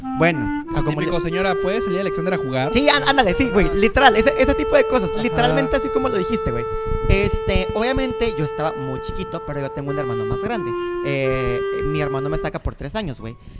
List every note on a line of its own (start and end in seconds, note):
0.00 0.30 C4
0.30 0.63 D4
0.64 0.95 E4
0.95 1.28 F4
1.28 2.59 G4
2.59 3.25 A4
3.25 3.58 A#4
3.60 3.93 G4
3.94 9.85 A4
9.85 10.51 G4
10.51 11.17 F4
11.21 12.53 G4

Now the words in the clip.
Bueno, el como típico, señora, ¿puede salir Alexander a jugar? Sí, ándale, sí, güey, literal, ese, ese, tipo de cosas, literalmente así como lo dijiste, güey. Este, obviamente yo estaba muy chiquito, pero yo tengo un hermano más grande. Eh, mi hermano me saca por tres años, güey.